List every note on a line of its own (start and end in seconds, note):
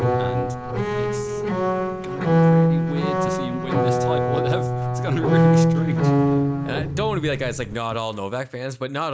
0.00 0.75 B2
0.75 1.48 G#3
1.48 2.23 F#3
2.24 2.99 E3
3.00 3.73 F#3
3.73 5.23 B2
5.27 6.00 E3
6.00 6.75 C#3